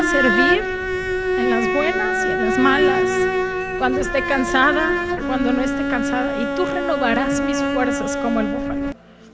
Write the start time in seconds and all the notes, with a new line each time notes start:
0.00 F4
0.56 F#4
4.02 F4
5.19 C#4